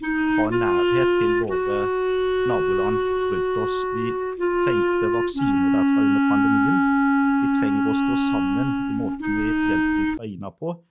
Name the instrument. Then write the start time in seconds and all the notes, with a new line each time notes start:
clarinet
0.00 D#4
0.49 F4
1.47 F#4
4.37 F4
5.34 C#4
9.19 D#4